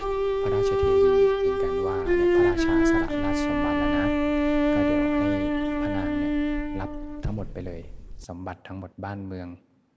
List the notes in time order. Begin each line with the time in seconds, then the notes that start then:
0.00 G4
2.06 F4
2.56 E4
3.08 D4